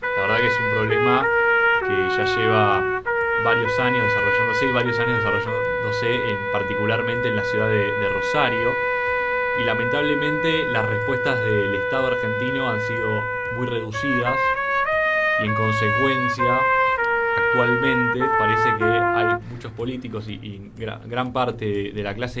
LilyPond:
\new Staff \with { instrumentName = "trumpet" } { \time 4/4 \tempo 4 = 99 b'4. gis'8 ais'4 fis'4~ | fis'4 ais'4 b'2 | ais'4 b'2.~ | b'1~ |
b'1~ | b'2. cis''8 c''8 | cis''8 dis''4 cis''4. c''4 | ais'2 a'4 f'4 | }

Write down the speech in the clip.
La verdad que es un problema que ya lleva varios años desarrollándose y varios años desarrollándose en, particularmente en la ciudad de, Rosario. Y lamentablemente las respuestas del Estado argentino han sido muy reducidas y en consecuencia actualmente parece que hay muchos políticos y, y gra- gran parte de, de la clase